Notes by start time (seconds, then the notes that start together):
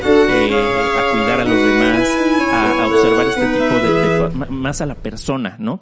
0.00 D4 F#4 A4 F#5
0.28 B4
0.47 C#4 G#4 C#5 F5
1.43 D#4 F#4 B4 F#5
1.90 E4 G#5
2.16 D#4
2.37 C#4 C#5
2.63 B3
2.89 A3 F#5
3.35 B3 D#4 B4
3.58 E5
3.81 E3 G#4